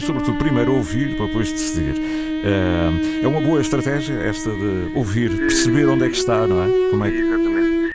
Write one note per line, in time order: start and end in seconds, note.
0.00 0.85 D4
0.85 5.26 D#4
5.27 6.13 E4
6.13 7.01 F#4
7.02 7.91 E4